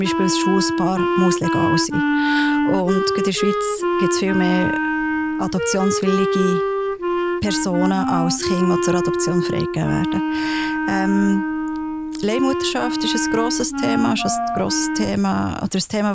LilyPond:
\new Staff \with { instrumentName = "clarinet" } { \time 4/4 \tempo 4 = 127 e'2 f'4 e'4 | d'2 g'4 gis'4 | f'4 dis'2~ dis'8. ais'16~ | ais'16 gis'8 g'2 f'4 dis'16~ |
dis'16 d'8 c'4 f'2~ f'16~ | f'8. dis'2.~ dis'16~ | dis'2 f'4 dis'4~ | dis'4 cis'4 ais4 dis'4 | }